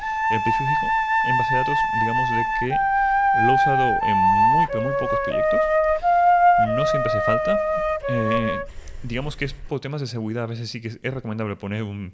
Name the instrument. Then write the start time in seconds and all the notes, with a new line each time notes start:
flute
0.00 A5
2.69 G5
4.00 A5
4.68 C#5
5.31 D#5
6.01 F5
6.66 D#5
8.01 C#5